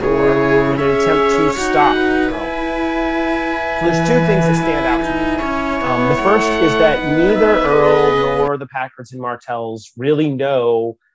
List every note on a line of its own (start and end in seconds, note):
0.00 0.79 C#3
0.00 0.80 E4
0.00 0.77 G#4
0.00 0.76 C#5
0.76 1.56 C#4
0.76 1.54 G#4
0.76 1.92 C#5
0.76 1.53 E5
1.54 2.30 D#4
1.54 2.30 F#4
1.54 2.32 F#5
1.94 5.38 B4
2.30 3.84 E4
2.30 6.92 E4
2.30 6.17 G#5
3.87 4.62 E3
4.62 5.01 E4
5.02 5.40 D#4
5.38 5.80 C#4
5.38 6.92 C#5
5.80 6.19 B3
6.17 6.93 A3
6.17 7.32 F#5
6.92 8.47 B3
6.92 7.70 D#4
6.92 8.45 B4
7.34 7.69 E5
7.69 8.47 G#4
7.69 8.46 D#5